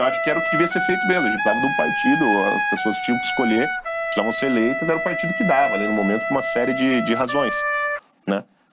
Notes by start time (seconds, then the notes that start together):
0.00 E5
0.70 F#5
1.37 G#5
2.76 F#5
3.84 E5
7.27 D5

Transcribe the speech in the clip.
eu acho que era o que devia ser feito mesmo. A gente precisava de um partido, as pessoas tinham que escolher, precisavam ser eleitas, era o partido que dava, ali no momento, por uma série de, de razões, né?